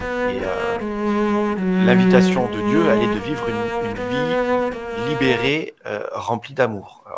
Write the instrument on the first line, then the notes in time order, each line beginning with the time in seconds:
cello
0.00 B3
0.44 A#3
0.80 G#3
1.56 F#3
2.38 G#3
3.17 A#3
3.96 B3
4.72 A#3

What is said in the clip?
Et euh, l'invitation de Dieu, elle est de vivre une, une vie libérée, euh, remplie d'amour.